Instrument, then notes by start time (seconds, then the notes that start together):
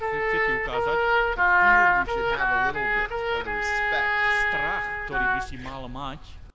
oboe
0.00 A4
0.72 A#4
1.36 F4
2.06 A#4
2.37 F#4
2.74 G#4
3.10 A#4
3.45 G#4
5.11 F#4